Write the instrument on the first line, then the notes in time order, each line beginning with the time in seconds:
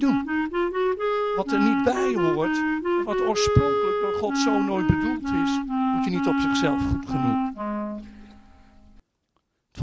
clarinet
0.00 C#4
0.24 D#4
0.50 F4
0.71 F#4
0.96 G#4
1.43 C#4
1.92 F#4
2.13 F4
2.38 D#4
2.81 F4
3.07 F#4
3.31 G#4
4.24 C#4
4.71 D#4
5.20 C#4
5.65 C4
6.10 C#4
7.06 C4
7.53 G#3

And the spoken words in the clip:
doen. wat er niet bij hoort en wat oorspronkelijk door God zo nooit bedoeld is, moet je niet op zichzelf goed genoeg. Het